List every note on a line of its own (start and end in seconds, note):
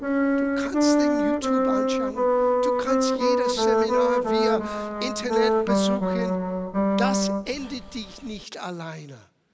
0.00 0.71 C#4
0.73 1.41 D4
1.41 2.11 C4
2.14 2.84 B3
2.84 3.18 C4
3.18 3.53 B3
3.56 3.87 A3
3.87 4.22 B3
4.23 4.57 A3
4.57 5.27 G#3
5.27 5.63 A3
5.67 5.99 G3
5.99 6.70 F#3
6.73 7.43 G3